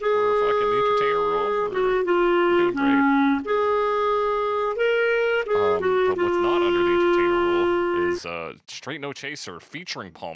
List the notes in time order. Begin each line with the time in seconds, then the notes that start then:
0.00 G#4
1.71 F#4
2.04 F4
2.72 C#4
3.44 G#4
4.76 A#4
5.45 G#4
5.79 F#4
6.15 F4